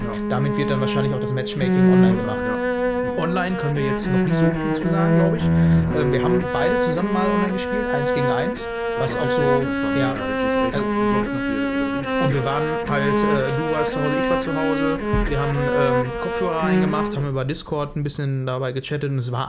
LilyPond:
\new Staff \with { instrumentName = "cello" } { \time 4/4 \tempo 4 = 112 gis2. fis4 | b2~ b8 ais8 gis8 fis8 | e8 dis8 e4 e,4 b,4 | b4 gis4 b2 |
ais4 b4 cis'4 c'4 | gis4 cis'4. c'8 ais4 | gis4 ais4 c'4 cis'4 | gis8 ais8 b4 ais4 fis8 gis8 | }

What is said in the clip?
Ja. Damit wird dann wahrscheinlich auch das Matchmaking online gemacht. Online können wir jetzt noch nicht so viel zu sagen, glaube ich. Ähm, wir haben beide zusammen mal online gespielt, eins gegen eins. Das was war auch witzig, so. Das war ja. mega witzig. Ich Also- habe, glaube ich, noch die äh, Dings. Und wir waren halt, äh, du warst zu Hause, ich war zu Hause. Wir haben ähm, Kopfhörer reingemacht, haben über Discord ein bisschen dabei gechattet und es war